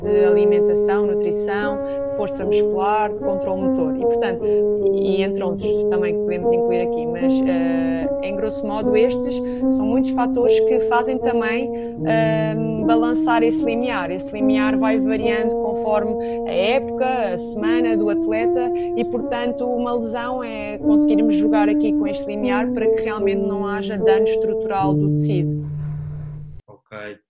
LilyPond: \new Staff \with { instrumentName = "tuba" } { \time 4/4 \tempo 4 = 75 gis2 cis'4 gis4 | cis'8 c'8 ais8 gis8 g4 gis4 | ais4 c'4 cis'4 b4 | c'4 a4 ais4 dis4 |
dis'4 cis'4 c'4 ais4~ | ais2 e'4 f'4 | cis'2 d'4. cis'8 | b8 a8 g4 a4 d4 | }